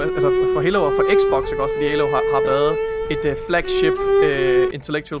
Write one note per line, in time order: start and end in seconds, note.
0.00 0.72 F#4
0.73 1.43 G4
1.43 3.59 A4
3.63 3.96 F#4
3.96 4.32 G4
4.34 4.70 F#4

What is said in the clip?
altså for Halo og for Xbox, ikke også? Fordi Halo har, har været et øh, flagship øh, intellectual